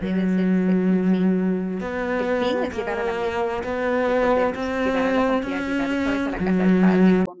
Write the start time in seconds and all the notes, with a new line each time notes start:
0.00 F#3
1.80 B3
2.72 A#3
3.63 B3
4.55 C4
5.43 C#4
6.39 F#3